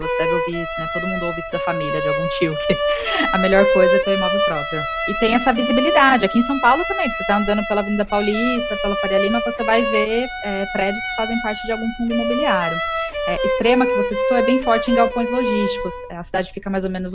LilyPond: \new Staff \with { instrumentName = "violin" } { \time 4/4 \tempo 4 = 119 b'4 e''2 cis''4~ | cis''4 d''4 e''4 c''4 | d''4 e''2 d''4 | e''1 |
fis''8 e''8 d''2 cis''4 | fis''1 | d''4 e''4 d''8 c''8 b'4 | c''4 d''8 c''8 b'2 | }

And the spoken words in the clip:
você deve ouvir, né? Todo mundo ouve isso da família, de algum tio, que a melhor coisa é ter um imóvel próprio. E tem essa visibilidade. Aqui em São Paulo também, você está andando pela Avenida Paulista, pela Faria Lima, você vai ver é, prédios que fazem parte de algum fundo imobiliário. É, Extrema, que você citou, é bem forte em galpões logísticos. É, a cidade fica mais ou menos